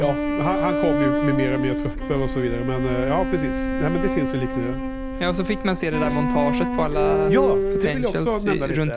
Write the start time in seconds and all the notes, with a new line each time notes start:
0.00 D4
1.99 C4
5.90 B3
6.93 G3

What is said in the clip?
Ja, han, han kom ju med mer och mer trupper och så vidare, men eh, ja, precis. Nej, men det finns ju liknande. Ja, och så fick man se det där montaget på alla Ja, potentials i, runt